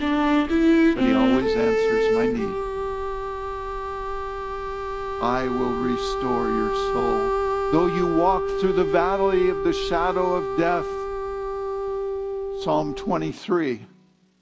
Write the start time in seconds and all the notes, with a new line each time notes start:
0.00 D4
0.49 E4
0.96 C4
1.41 A4
2.37 G4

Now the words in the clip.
but He always answers my need. I will restore your soul. Though you walk through the valley of the shadow of death, Psalm 23